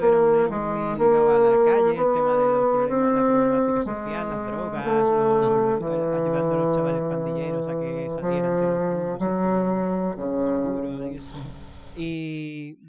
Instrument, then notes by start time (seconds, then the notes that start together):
bassoon
0.00 A#3
0.49 G#3
0.98 A#3
1.95 B3
2.88 C4
3.85 G#3
4.84 A3
5.79 E3
8.21 F3
9.19 F#3
10.16 C#3